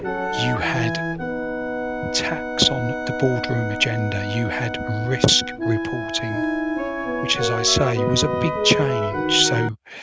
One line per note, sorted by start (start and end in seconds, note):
0.00 0.59 F#3
0.00 0.29 C#4
0.00 0.62 A4
0.00 0.57 F#5
0.31 0.60 D#4
0.57 1.18 E3
0.57 1.18 E4
0.57 6.76 B4
0.57 1.16 G#5
1.17 5.58 B3
1.17 5.59 D#4
1.17 5.58 F#5
5.58 6.31 E4
5.58 7.35 E4
5.58 7.35 G#5
6.31 6.75 D#4
6.75 7.05 C#4
6.75 7.94 C#5
7.05 7.34 B3
7.35 7.95 A#3
7.35 8.53 F#4
7.35 7.64 F#5
7.65 7.94 E5
7.94 8.53 B3
7.94 9.41 B4
7.94 8.83 D#5
8.53 9.12 G#3
8.53 9.10 G#4
8.86 9.12 E5
9.10 9.69 D#3
9.10 9.69 F#4
9.10 9.69 F#5
9.43 9.69 A#4